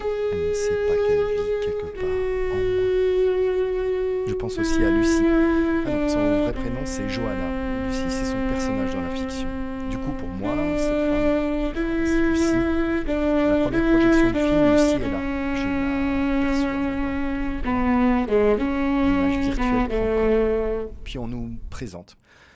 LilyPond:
\new Staff \with { instrumentName = "viola" } { \time 4/4 \tempo 4 = 92 gis'2. fis'4~ | fis'2. e'4~ | e'4 d'4 c'2~ | c'1 |
d'2 e'2 | d'4 e'4 d'4 cis'4~ | cis'2. b4 | gis8 cis'4. b8 a4. | }